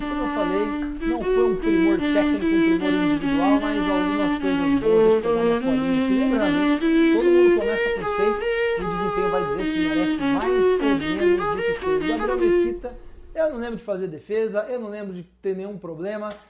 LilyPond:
\new Staff \with { instrumentName = "viola" } { \time 4/4 \tempo 4 = 150 d'2~ d'8 e'8 fis'4 | e'4 d'4 e'4 d'4 | cis'4 d'2 cis'4 | a4 ais4 c'2 |
d'4 e'4 f'4 ais'4 | gis'4 ais'4 gis'2 | dis'4. cis'8 fis'4 cis'8 dis'8 | f'8 gis'8 ais'8 fis'8 dis'8 gis'16 fis'16 f'4 | }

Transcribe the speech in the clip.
Como eu falei, não foi um primor técnico, um primor individual, mas algumas coisas boas. Deixa eu pegar minha colinha aqui. Lembrando, hein? Todo mundo começa com 6 e o desempenho vai dizer se merece mais ou menos do que 6. Gabriel Mesquita, eu não lembro de fazer defesa, eu não lembro de ter nenhum problema.